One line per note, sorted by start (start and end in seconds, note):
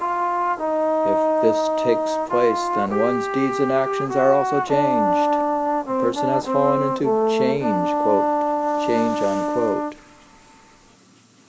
0.00 0.58 F4
0.58 2.29 D#4
2.29 2.88 F4
2.90 4.08 G4
4.09 4.67 F#4
4.68 5.85 D4
5.85 6.14 C4
6.14 6.43 D4
6.44 7.01 C4
7.01 7.59 A3
7.59 9.95 D4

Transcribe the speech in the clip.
If this takes place, then one's deeds and actions are also changed. A person has fallen into change, quote, change, unquote.